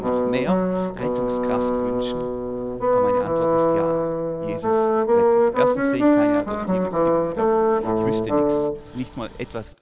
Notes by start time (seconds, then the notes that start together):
0.00 B2
0.46 F#3
0.98 B2
2.79 B3
3.23 E3
4.61 A3
5.06 A#3
5.53 B3
5.74 C#4
5.98 D4
6.46 G#3
6.66 F#3
6.91 E3
7.36 A3
7.82 A2
8.27 D3